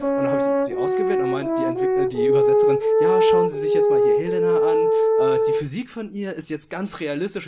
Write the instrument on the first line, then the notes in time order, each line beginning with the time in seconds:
horn
0.00 C#4
0.69 F#4
1.41 E4
1.75 F#4
2.14 G#4
2.80 A4
3.52 G#4
4.24 A4